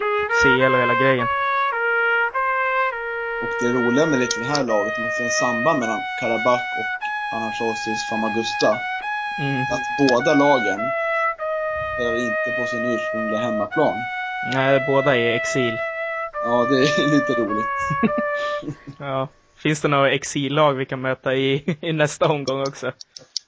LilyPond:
\new Staff \with { instrumentName = "trumpet" } { \time 4/4 \tempo 4 = 103 gis'8 ais'8 c''4 cis''4 ais'4 | c''4 ais'2. | dis''2 fis''2 | gis''2. fis''8 gis''8~ |
gis''4. fis''4 e''4 dis''8~ | dis''2.~ dis''8 fis''8~ | fis''4 e''2. | d''2 cis''4 d''4 | }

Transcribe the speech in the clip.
CL och hela grejen. Och det roliga med lite det här laget, man ser en samband mellan Karabach och Anachosis Famagusta, Mm. att båda lagen är inte på sin ursprungliga hemmaplan. Nej, båda är i exil. Ja, det är lite roligt. Ja. Finns det några exillag vi kan möta i, i nästa omgång också?